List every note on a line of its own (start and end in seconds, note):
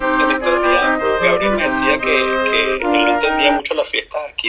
0.00 0.59 C4
0.00 0.41 D#4
0.00 0.39 G4
0.00 0.37 C5
0.40 0.79 F4
0.40 0.60 G#4
0.40 0.80 D5
0.61 0.81 B3
0.61 0.98 G4
0.79 0.99 C4
0.79 0.99 D#4
0.79 1.18 D#5
0.98 1.19 D#3
0.98 1.18 G4
0.98 1.38 C5
1.18 1.39 F3
1.18 1.38 G#4
1.18 1.58 D5
1.40 1.60 G3
1.40 1.50 G4
1.40 1.57 B4
1.50 1.60 F4
1.57 2.00 C3
1.57 2.00 D#4
1.57 1.97 G4
1.57 1.98 C5
1.98 2.80 C4
1.98 2.40 G4
1.98 2.78 C5
1.98 2.78 D#5
2.40 2.60 G#4
2.61 2.80 G4
2.79 3.21 D4
2.79 3.20 F4
2.79 3.59 A#4
2.79 3.22 F5
3.21 3.40 D#4
3.21 3.60 D#4
3.21 3.60 G5
3.40 3.60 D4